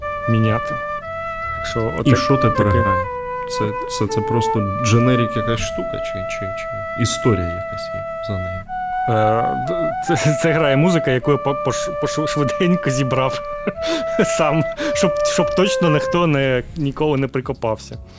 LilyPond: \new Staff \with { instrumentName = "flute" } { \time 4/4 \tempo 4 = 118 d''2 e''2 | d''4 c''4 b'2 | a'4 d''2 e''4~ | e''1~ |
e''4 fis''2 e''8 fis''16 g''16 | e''2 d''2~ | d''2. e''4~ | e''4 d''4.~ d''16 c''4~ c''16 | }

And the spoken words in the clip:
міняти. Так що, отак, І що тепер таке... грає? Це це, це просто дженерік якась штука, чи, чи, чи історія якась є за нею? Е, це це грає музика, яку я швиденько зібрав сам, щоб щоб точно ніхто не, ніколи не прикопався.